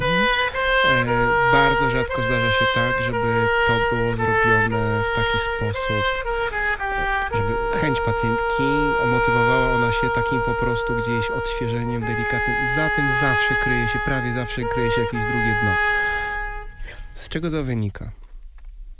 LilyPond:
\new Staff \with { instrumentName = "oboe" } { \time 4/4 \tempo 4 = 115 b'4 c''4 ais'2 | c''2 ais'2 | a'4 ais'2 c''4 | ais'8 gis'8 g'4 ais'2~ |
ais'1~ | ais'2. gis'4~ | gis'1 | ais'4 gis'2. | }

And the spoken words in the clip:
Mhm. E, bardzo rzadko zdarza się tak, żeby to było zrobione w taki sposób, żeby chęć pacjentki, motywowała ona się takim po prostu gdzieś odświeżeniem delikatnym. Za tym zawsze kryje się, prawie zawsze kryje się jakieś drugie dno. Z czego to wynika?